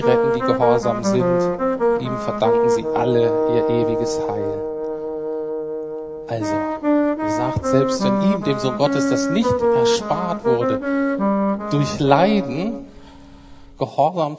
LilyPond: \new Staff \with { instrumentName = "bassoon" } { \time 4/4 \tempo 4 = 150 ais4 c'8 ais8 gis8 g8 f4 | c'8 ais8 gis4 ais4 dis4~ | dis1~ | dis1 |
dis'4 d'4 dis'4 c'4 | g4 gis4 cis'4. b8 | ais4 gis4 ais8 c'8 cis'4 | g4 gis4 cis2 | }